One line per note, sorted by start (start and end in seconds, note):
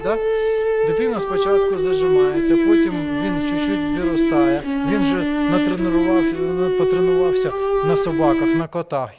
0.00 1.15 A4
1.15 1.73 G4
1.75 2.33 F#4
2.33 2.90 E4
2.90 4.01 D4
4.01 4.58 E4
4.64 5.18 C#4
5.18 5.75 D4
5.77 6.34 E4
6.34 7.49 F#4
7.49 8.07 G4
8.09 8.63 E4